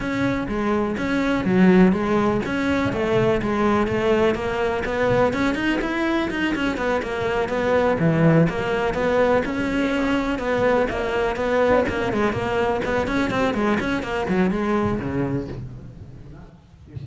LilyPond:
\new Staff \with { instrumentName = "cello" } { \time 4/4 \tempo 4 = 124 cis'4 gis4 cis'4 fis4 | gis4 cis'4 a4 gis4 | a4 ais4 b4 cis'8 dis'8 | e'4 dis'8 cis'8 b8 ais4 b8~ |
b8 e4 ais4 b4 cis'8~ | cis'4. b4 ais4 b8~ | b8 ais8 gis8 ais4 b8 cis'8 c'8 | gis8 cis'8 ais8 fis8 gis4 cis4 | }